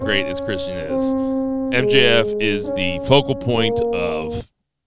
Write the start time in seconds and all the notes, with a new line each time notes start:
0.00 C#4
0.87 C4
1.76 G#3
2.63 C#4
3.54 A#3